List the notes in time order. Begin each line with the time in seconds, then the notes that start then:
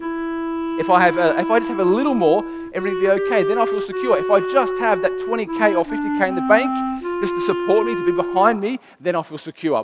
0.00 E4
2.73 F#4
3.13 G4
3.88 F#4
5.44 E4
5.84 D4
6.23 C4
7.00 F4